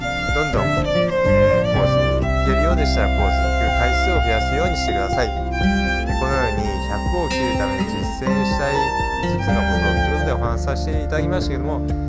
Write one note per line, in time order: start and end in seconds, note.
0.00 0.55 F5
0.56 0.84 E5
0.84 1.09 D5
1.09 1.64 C5
1.64 2.19 D5
2.22 2.76 E5
2.76 5.51 F5
5.51 6.05 G5
6.05 6.60 A5
6.64 8.28 A#5
8.28 9.38 A5
9.38 10.48 G5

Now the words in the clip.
どんどん、えー、コースに行けるようでしたらコースに行く回数を増やすようにしてください。このように100を切るために実践したい 5つのことということでお話しさせていただきましたけども